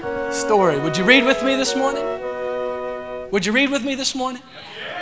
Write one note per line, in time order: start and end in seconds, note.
0.00 0.56 A#3
0.00 0.55 C#4
0.00 0.57 C#5
0.00 0.55 F#5
0.55 1.07 B3
0.55 1.10 F#4
0.55 1.63 B4
0.55 1.10 D#5
1.07 1.35 A#3
1.07 1.65 G#4
1.07 1.64 E5
1.39 1.63 G#3
1.63 2.17 A#3
1.63 3.30 F#4
1.63 2.17 C#5
1.63 1.92 F#5
1.92 2.19 E5
2.17 3.30 B3
2.17 3.26 B4
2.17 3.29 D#5